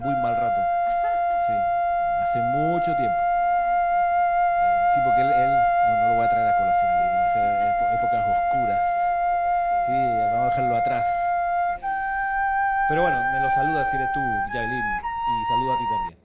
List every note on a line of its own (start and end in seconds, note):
0.00 11.79 F5
11.81 14.47 G5
14.47 15.00 G#5
15.02 16.09 A#5